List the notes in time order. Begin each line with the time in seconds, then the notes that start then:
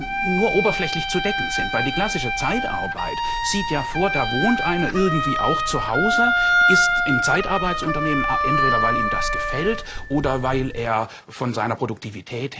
0.00 G5
2.97 A#5
3.94 G5
4.94 D#5
5.92 F5
7.38 D#5
7.86 D5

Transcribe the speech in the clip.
nur oberflächlich zu decken sind. Weil die klassische Zeitarbeit sieht ja vor, da wohnt einer irgendwie auch zu Hause, ist im im Zeitarbeitsunternehmen, entweder weil ihm das gefällt oder weil er von seiner Produktivität